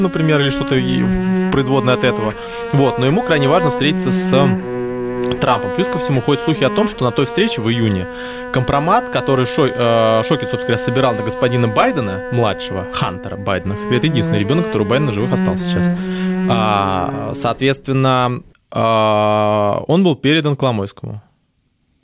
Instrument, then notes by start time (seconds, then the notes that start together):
cello
0.00 C#4
0.77 F#3
1.54 G#3
2.31 A#3
3.10 B3
3.82 F#3
4.59 B2
5.37 B3
6.16 A#3
6.54 G#3
6.92 A#3
7.71 B3
13.65 G#3
14.04 E3
14.42 A3
14.78 G#3
15.21 F#3
15.58 F3
15.97 F#3
16.75 C#3